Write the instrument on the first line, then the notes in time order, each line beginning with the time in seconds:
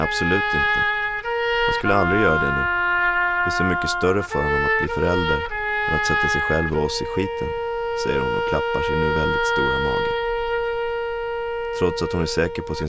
oboe
0.01 G#4
1.23 A#4
1.83 F4
4.29 A4
4.87 A#4
5.49 G#4
6.73 A#4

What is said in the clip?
absolut inte. Han skulle aldrig göra det nu. Det är så mycket större för honom att bli förälder än att sätta sig själv och oss i skiten, säger hon och klappar sin nu väldigt stora mage. Trots att hon är säker på sin